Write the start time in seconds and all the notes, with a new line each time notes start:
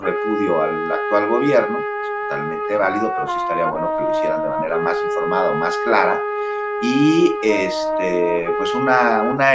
0.02 G#4
2.82 F#4
3.26 F4
3.74 D#4
4.70 G#4
7.47 D#4
8.44 G#4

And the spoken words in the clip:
repudio al actual gobierno, es totalmente válido, pero sí estaría bueno que lo hicieran de manera más informada o más clara. Y este, pues una, una